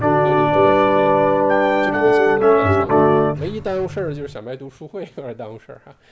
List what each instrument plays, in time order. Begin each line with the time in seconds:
0.00 tuba D3, trombone D4, horn F#4, trumpet D5
0.51 tuba G3, horn B4
1.48 trumpet G5
1.92 tuba A3, horn A4, trumpet F#5
2.17 tuba G3
2.40 tuba A3, trombone C#4, trumpet E5
2.62 tuba G2, horn G4
2.87 tuba D3, trombone A3, horn F#4, trumpet D5